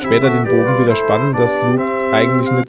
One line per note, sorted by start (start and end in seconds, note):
0.00 0.44 C4
0.00 0.22 E4
0.00 0.24 G4
0.00 0.44 E5
0.22 0.44 F#4
0.22 0.45 A4
0.44 0.87 G3
0.44 0.66 G4
0.44 0.87 B4
0.44 0.88 D5
0.66 0.87 F4
0.87 1.32 A3
0.87 1.31 E4
0.87 1.31 A4
0.87 1.33 C5
1.31 1.77 B3
1.31 1.75 D4
1.31 2.64 G4
1.31 1.77 D5
1.77 2.64 C4
1.77 2.44 E5
2.45 2.64 F5